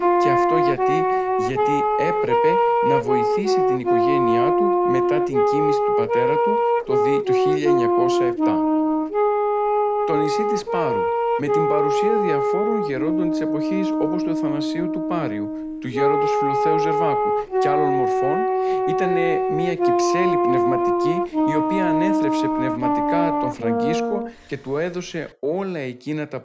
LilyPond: \new Staff \with { instrumentName = "saxophone" } { \time 4/4 \tempo 4 = 79 f'4 fis'4 gis'4 ais'4 | gis'8 fis'8 f'2 gis'4 | ais'4 gis'8 fis'8 f'4 dis'4 | gis'2 ais'4 gis'4~ |
gis'4 dis'2.~ | dis'4 gis'2 fis'4~ | fis'2 f'2 | dis'2 d'4 ais4 | }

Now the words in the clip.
και αυτό γιατί, γιατί έπρεπε να βοηθήσει την οικογένειά του μετά την κοίμηση του πατέρα του το 1907. Το νησί της Πάρου με την παρουσία διαφόρων γερόντων της εποχής όπως του Αθανασίου του Πάριου, του γέροντος Φιλοθέου Ζερβάκου και άλλων μορφών, ήταν μια κυψέλη πνευματική η οποία ανέθρεψε πνευματικά τον Φραγκίσκο και του έδωσε όλα εκείνα τα